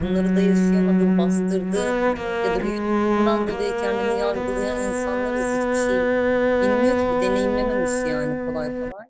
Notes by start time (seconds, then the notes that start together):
0.01 F#3
1.75 B3
2.16 A#3
2.61 G#3
3.49 A#3
4.34 B3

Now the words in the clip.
Bunları da yaşayamadı, bastırdı evet. ya da rüyalarından dolayı kendini yargılayan insanlarız. Hiçbir şey bilmiyor ki bir deneyimlememiş yani kolay kolay.